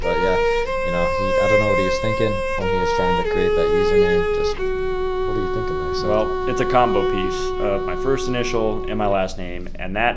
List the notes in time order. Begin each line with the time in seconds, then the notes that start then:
0.01 A#4
0.65 C5
2.60 A#4
3.24 G#4
4.57 F#4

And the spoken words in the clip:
But yeah, you know, he I don't know what he was thinking when he was trying to create that username. Just what are you thinking there? Seth? Well, it's a combo piece of my first initial and my last name, and that